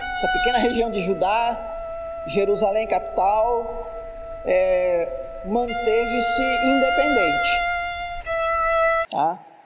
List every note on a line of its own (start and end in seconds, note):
0.00 0.84 F#5
0.84 5.68 E5
5.68 8.21 F5
8.25 9.05 E5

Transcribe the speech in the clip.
essa pequena região de Judá, Jerusalém capital, é, manteve-se independente, tá?